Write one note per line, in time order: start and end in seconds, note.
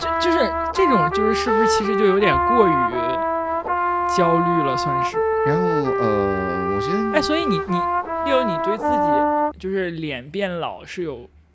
0.01 0.74 E4
0.75 1.11 F4
1.11 1.46 G4
1.46 1.83 A4
1.83 2.20 G4
2.20 2.92 F4
2.92 3.65 E4
3.67 5.12 F4
5.12 5.84 A4
5.84 7.67 G4
7.67 8.04 F4
8.05 8.78 E4
8.81 9.52 D4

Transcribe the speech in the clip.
就就是这种，就是是不是其实就有点过于焦虑了，算是？然后呃，我觉得哎，所以你你例如，你对自己就是脸变老是有